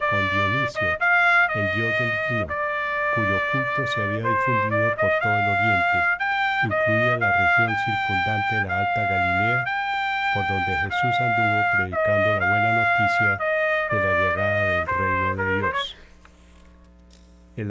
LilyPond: \new Staff \with { instrumentName = "trumpet" } { \time 4/4 \tempo 4 = 121 d''4. dis''8 f''4 dis''4~ | dis''4 d''2.~ | d''8 c''4 d''8 dis''8 f''4.~ | f''8 g''4 dis''4 f''4 g''8~ |
g''4. f''2 g''8~ | g''2 f''2 | dis''4 f''2 dis''4 | d''4 dis''4 c''4 ais'8 c''16 cis''16 | }